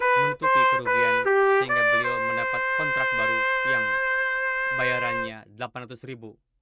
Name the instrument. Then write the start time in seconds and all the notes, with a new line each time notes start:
trumpet
0.00 B4
0.42 C5
0.85 B4
1.25 G4
1.68 D5
2.03 C5